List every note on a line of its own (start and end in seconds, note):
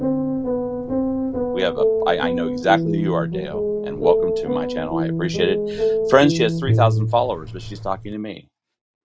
0.00 0.44 C4
0.44 0.88 B3
0.88 1.33 C4
1.33 1.76 B3
1.76 2.20 A3
2.20 2.65 B3
2.65 3.32 E3
3.32 3.52 F#3
3.52 3.96 G#3
4.01 4.45 A3
4.45 4.89 B3
4.89 5.33 E3
5.33 5.77 G#3
5.77 6.20 A3
6.20 6.64 E3
6.66 7.11 A2